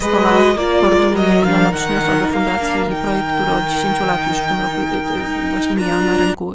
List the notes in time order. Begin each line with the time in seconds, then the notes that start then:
0.00 G#3 G#4 B4 D#5
0.26 F#4
0.55 A#3 F4 A#4 D5
0.86 G#3
1.13 F#3 F#4 D#5
1.43 F3 D4 F5
1.71 D#3 D#4 F#5
2.30 A#3 F5
2.60 D4
2.86 D#3 D#4 G5
5.19 D#4
5.77 D4 F4 A#5